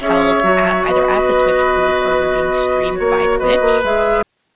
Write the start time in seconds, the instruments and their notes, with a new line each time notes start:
0.00 bassoon C#4, clarinet G#4, oboe C#5, flute E5
0.42 bassoon F#3, clarinet F#4
0.84 bassoon B3, oboe B4, flute D#5
2.93 bassoon A#3, flute C#5, oboe C#5
3.38 bassoon B3, oboe B4, flute D#5
3.60 bassoon A#3
3.83 bassoon G#3, clarinet G#4, flute E5